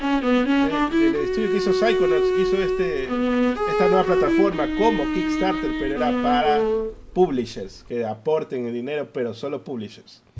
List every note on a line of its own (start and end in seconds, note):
0.00 0.21 C#4
0.21 0.45 B3
0.45 0.69 C#4
0.70 0.91 D4
0.91 1.14 E4
1.14 3.05 F#4
3.08 3.55 B3
3.55 4.03 G#4
4.03 4.26 F#4
4.26 4.50 E4
4.53 5.95 D#4
5.95 6.42 B3
6.42 6.89 A3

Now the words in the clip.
del estudio que hizo Psychonauts, hizo este, esta nueva plataforma como Kickstarter, pero era para publishers, que aporten el dinero, pero solo publishers.